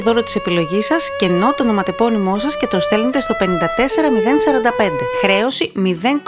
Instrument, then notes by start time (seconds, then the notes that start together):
violin
0.00 C#5
2.35 D5
3.11 E5
3.89 A4
4.66 B4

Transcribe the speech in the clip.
δώρο της επιλογής σας, κενό το ονοματεπώνυμό σας και το στέλνετε στο 54045. Χρέωση